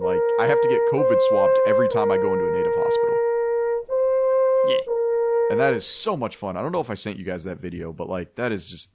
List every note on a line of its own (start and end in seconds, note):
0.00 0.96 A#4
0.96 1.90 C5
1.90 3.84 A#4
3.88 4.85 C5
4.87 5.83 A#4